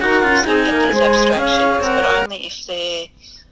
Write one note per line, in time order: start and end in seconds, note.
0.00 0.22 D#4
0.00 0.23 F#4
0.00 0.43 A#4
0.00 0.45 F#5
0.22 0.45 C#4
0.22 0.43 F4
0.43 0.68 C4
0.43 0.89 D#4
0.43 0.66 G#4
0.43 1.36 G#5
0.68 0.91 A#3
0.68 0.92 A#4
0.91 1.35 G#3
0.91 1.82 G#4
0.91 1.36 C5
1.35 1.80 C#4
1.35 2.26 C#5
1.35 1.82 F5
1.80 2.03 C4
1.80 2.26 A#4
1.80 2.26 F#5
2.04 2.26 A#3